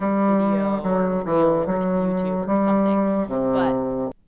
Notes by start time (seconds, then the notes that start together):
0.00 G3
0.83 F#3
1.24 E3
1.66 F#3
2.46 G3
3.28 C3